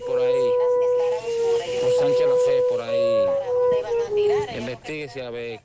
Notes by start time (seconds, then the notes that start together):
0.00 B4
1.23 A#4
1.64 B4
2.84 C#5
3.43 B4
3.87 A#4
4.07 G#4